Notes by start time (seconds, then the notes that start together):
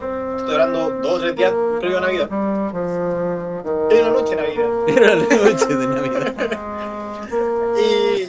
0.00 C4
1.36 A#3
1.82 G#3
2.29 G3
2.72 F3
3.63 D#3
4.55 A#3
5.42 C4
6.36 G#3
7.30 A#3